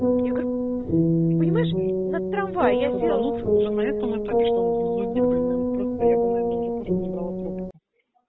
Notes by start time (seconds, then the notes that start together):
0.00 B3
0.88 E3
1.71 F#3
2.60 B3
3.00 A#3
3.44 G#3
4.30 A#3
5.14 B3
5.99 A#3
6.87 F#3